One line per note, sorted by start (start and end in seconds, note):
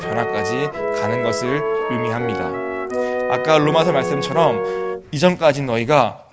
0.00 0.74 F#3
0.00 0.72 F#4
0.00 0.72 A4
0.00 0.71 D#5
0.72 1.46 G#3
0.72 1.79 E4
0.72 1.44 B4
0.72 1.44 E5
1.44 2.17 A3
1.44 2.15 A4
1.44 2.14 C#5
1.80 2.16 D#4
2.14 2.89 A#3
2.14 2.88 C#4
2.14 3.58 F#4
2.14 2.50 F#5
2.52 2.88 E5
2.88 4.30 B3
2.88 3.61 B3
2.88 3.58 D#5
3.58 4.31 F3
3.58 4.32 G#4
3.58 5.00 C#5
4.30 5.02 F#3
4.30 5.01 A#3
4.30 5.03 F#4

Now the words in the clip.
변화까지 가는 것을 의미합니다. 아까 로마서 말씀처럼 이전까지 너희가